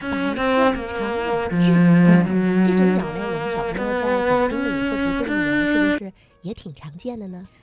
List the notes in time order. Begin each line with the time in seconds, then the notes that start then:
0.01 C#4
0.36 C4
0.75 A#3
1.50 F3
2.25 F#3
3.00 A#3
3.77 B3
4.50 C#4
5.27 D4